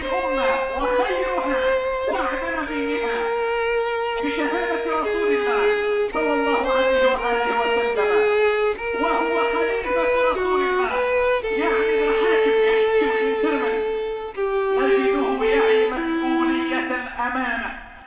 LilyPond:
\new Staff \with { instrumentName = "violin" } { \time 4/4 \tempo 4 = 113 c''4. b'8 c''2~ | c''4 ais'2.~ | ais'4. gis'2 ais'8~ | ais'8 c''4 ais'4. gis'4~ |
gis'8 ais'2 b'4 fis'8~ | fis'8 b'4 a'2~ a'8~ | a'2. g'4~ | g'4 a'4 e'2 | }